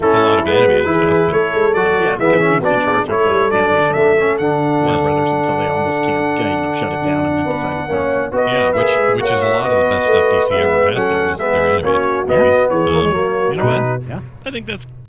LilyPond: <<
  \new Staff \with { instrumentName = "trumpet" } { \time 4/4 \tempo 4 = 137 a'4 b'2 cis''4 | d''4 e''4 d''4 cis''4 | d''4 e''4 fis''2~ | fis''1~ |
fis''2. dis''4 | e''4 fis''8 e''8 dis''2 | e''4 fis''4 e''4 cis''4 | dis''4 cis''2 b'4 | }
  \new Staff \with { instrumentName = "horn" } { \time 4/4 e'4. fis'8 gis'4 a'4~ | a'4 gis'4 fis'8 gis'8 a'4~ | a'1~ | a'1~ |
a'4 b'4 cis''4 b'4~ | b'4 cis''4 b'2~ | b'4 a'4 gis'4 fis'4~ | fis'4 gis'4 fis'2 | }
  \new Staff \with { instrumentName = "trombone" } { \time 4/4 cis'4 b4 e'2 | fis'4 b8 cis'8 d'4 e'4 | d'4. cis'8 d'2~ | d'1~ |
d'2 cis'4 fis'4 | gis'4 fis'2. | b4 cis'4 b4 cis'4 | b4. ais16 gis16 ais4 dis'4 | }
  \new Staff \with { instrumentName = "tuba" } { \time 4/4 a4 gis4 e4 a8 gis8 | fis4 e4 b4 a8 g8 | fis8 d8 a4 d2~ | d1 |
d'4 b4 ais4 b4 | ais8 gis8 ais4 b4 a4 | gis4 fis4 gis4 ais4 | b4 e4 fis4 b,4 | }
>>